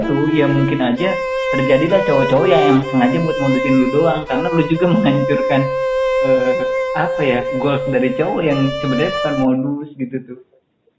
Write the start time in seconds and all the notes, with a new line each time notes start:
0.02 E4
0.96 C5
1.88 B4
2.38 G4
2.82 C5
4.26 B4
4.73 C5
8.50 D5